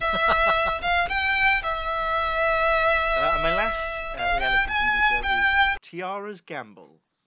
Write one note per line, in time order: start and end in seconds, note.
0.00 0.81 E5
0.81 1.08 F5
1.09 1.62 G5
1.62 4.17 E5
4.17 4.40 F5
4.40 4.66 G5
4.68 5.21 G#5
5.22 5.76 G5